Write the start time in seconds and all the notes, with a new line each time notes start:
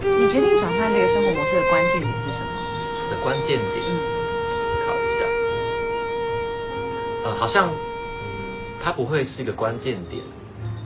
0.02 G4
0.35 G#4
0.67 A#4
1.33 C5
2.02 A#4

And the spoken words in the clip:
你决定转换这个生活模式的关键点是什么？的关键点，嗯思考一下。呃，好像，嗯，它不会是一个关键点，